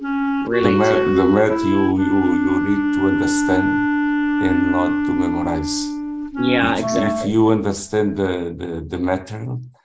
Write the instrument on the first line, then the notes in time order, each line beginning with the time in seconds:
clarinet
0.00 C#4
0.50 F#4
1.45 E4
1.94 D4
6.31 C#4
6.78 A3